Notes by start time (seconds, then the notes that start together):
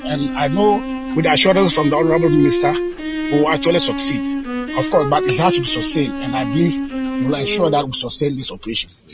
0.00 C4
1.49 C#4
1.71 D#4
1.94 F4
2.98 D#4
3.45 C#4
4.44 B3
4.67 D#4
4.92 G#4
5.12 F#4
5.40 F4
5.66 D#4
5.90 C#4
6.90 C4
7.34 G#3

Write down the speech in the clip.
And I know with the assurance from the Honorable Minister, we will actually succeed. Of course, but it has to be sustained. And I believe he will ensure that we sustain this operation.